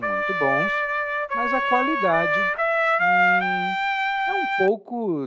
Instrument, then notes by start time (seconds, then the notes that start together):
trumpet
0.01 D5
1.29 C#5
2.12 D5
2.57 E5
2.99 F5
3.40 G5